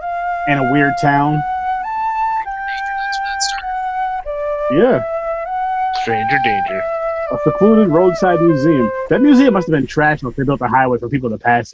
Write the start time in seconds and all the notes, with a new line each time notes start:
0.00 F5
1.23 F#5
1.83 A5
2.44 G5
3.61 F#5
4.24 D5
4.88 E5
5.45 F#5
6.08 G5
6.67 E5
7.26 D5
7.88 E5
8.18 D5
8.47 C5
9.10 B4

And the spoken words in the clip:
in a weird town. Danger, that's where that started. Yeah. Stranger danger. a secluded roadside museum. That museum must have been trash if they built a highway for people to pass